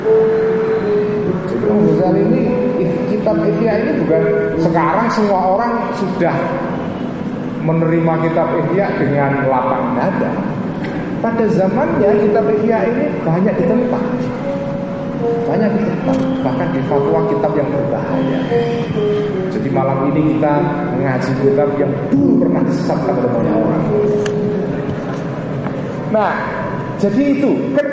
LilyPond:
\new Staff \with { instrumentName = "tuba" } { \time 4/4 \tempo 4 = 73 a4 gis8 fis8 gis8 e8 b4 | e8 fis8 gis8 e8 b2~ | b1~ | b2~ b8 gis4 fis8~ |
fis8 b4 cis'4 ais4 c'8~ | c'8 gis4 cis'8 c'8 ais8 gis8 fis8 | f8 dis8 f8 fis8 gis8 fis8 f4 | fis8 dis8 gis4 cis2 | }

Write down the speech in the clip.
Imam Ghazali ini kitab Ihya ini bukan sekarang semua orang sudah menerima kitab Ihya dengan lapang dada. Pada zamannya kitab Ihya ini banyak ditentang. Banyak ditentang, bahkan di fatwa kitab yang berbahaya. Jadi malam ini kita mengaji kitab yang dulu pernah disesatkan oleh banyak orang. Nah, jadi itu